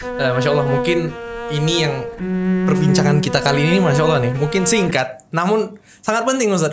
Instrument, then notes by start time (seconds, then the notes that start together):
cello
0.01 B3
1.09 A#3
2.19 F#3
3.26 B3
4.35 A#3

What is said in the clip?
eh, Masya Allah mungkin ini yang perbincangan kita kali ini Masya Allah nih. Mungkin singkat, namun sangat penting Ustaz.